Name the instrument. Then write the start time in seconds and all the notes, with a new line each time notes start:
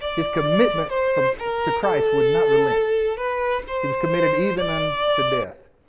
violin
0.00 D5
0.89 C5
1.38 A#4
1.83 A4
3.17 B4
3.67 C5
4.57 D5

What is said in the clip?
His commitment from, to Christ would not relent. He was committed even unto death.